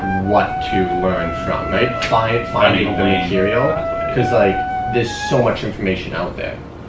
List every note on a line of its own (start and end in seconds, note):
0.00 0.22 G5
0.22 1.07 F#5
1.07 2.82 E5
2.84 3.27 F#5
3.30 3.74 D#5
3.74 4.15 E5
4.15 5.02 F#5
5.04 5.48 G#5